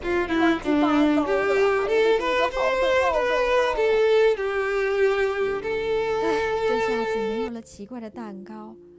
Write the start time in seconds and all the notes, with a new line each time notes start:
0.03 F4
0.28 E4
0.64 D4
1.26 G4
1.88 A4
2.19 B4
2.51 C5
3.12 B4
3.76 A4
4.36 G4
5.62 A4